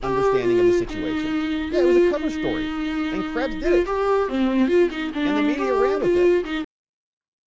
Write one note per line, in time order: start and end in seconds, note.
0.02 0.42 G4
0.42 0.85 F4
0.89 1.71 D#4
1.71 2.14 F4
2.14 3.64 D#4
3.64 3.85 F4
3.86 4.28 G4
4.28 4.68 C4
4.68 4.89 F4
4.90 5.12 D#4
5.14 5.56 D4
5.58 6.00 G4
6.01 6.44 F4
6.44 6.64 D#4